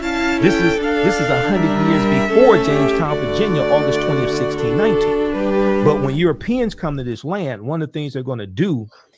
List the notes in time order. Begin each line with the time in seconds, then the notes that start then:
0.00 C#4 E4 F5 A5
0.39 A4 G5
0.76 D4 F5
1.53 G3 A#4 E5
2.28 A3 C#4 A4
2.67 G4
3.06 D3 A3 F#4 D5
4.56 D4 A4
5.32 G3 G4 B4